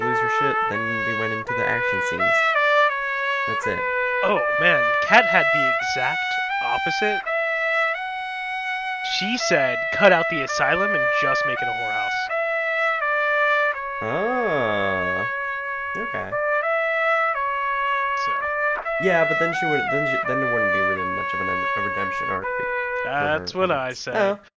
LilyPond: \new Staff \with { instrumentName = "trumpet" } { \time 4/4 \tempo 4 = 83 a'4 cis''4 b'4 e''8 d''8 | cis''4 b'4 d''4 e''4 | fis''4 g''4 e''4 fis''4~ | fis''4 e''4. d''4. |
fis''4 e''4 d''4 cis''4~ | cis''2~ cis''8 d''8 e''4 | cis''4. d''8 e''4 fis''8 e''8 | d''4 cis''2 b'4 | }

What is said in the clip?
lose her shit. Then we went into the action scenes. That's it. Oh man, Kat had the exact opposite. She said, "Cut out the asylum and just make it a whorehouse." Ah. Okay. So Yeah, but then she would then she, then there wouldn't be really much of an, a redemption arc. that's her, what I say. Oh.